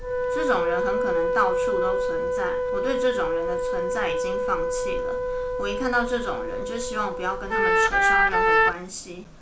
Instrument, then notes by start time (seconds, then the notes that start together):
oboe
0.00 B4
7.50 A4
7.91 G4
8.31 A4